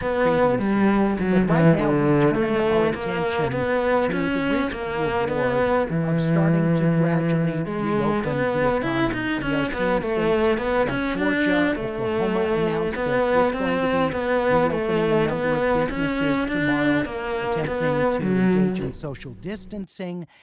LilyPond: \new Staff \with { instrumentName = "cello" } { \time 4/4 \tempo 4 = 102 b4 g4 fis8 e8 d4 | a4 ais4 b4 cis'4 | ais4 b4 e2~ | e4 gis4 b4 e'8 dis'8 |
cis'8 b8 a4 b8 cis'8 d'4 | a2 b4 c'4 | b4 a4 b4 cis'4 | d'4 ais4 b4 fis4 | }